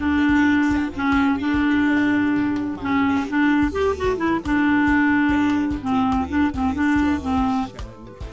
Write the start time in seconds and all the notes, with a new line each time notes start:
0.00 D4
0.95 C#4
1.39 D4
2.80 C#4
3.28 D4
3.72 G4
3.96 F#4
4.16 E4
4.44 D4
5.81 C4
6.28 D4
6.53 C4
6.74 D4
7.21 C4